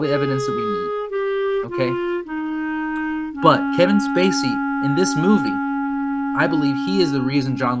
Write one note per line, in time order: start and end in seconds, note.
0.00 1.10 G#4
1.10 1.65 G4
1.68 2.24 F4
2.24 3.32 D#4
3.32 7.76 C#4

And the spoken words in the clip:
the evidence that we need. Okay? But Kevin Spacey in this movie, I believe he is the reason John